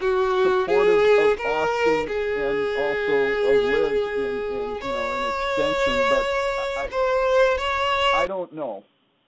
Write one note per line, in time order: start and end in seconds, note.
0.00 0.68 F#4
0.68 1.37 G#4
1.37 2.06 A#4
2.07 4.81 G#4
4.81 6.87 C#5
6.91 7.58 C5
7.58 8.27 C#5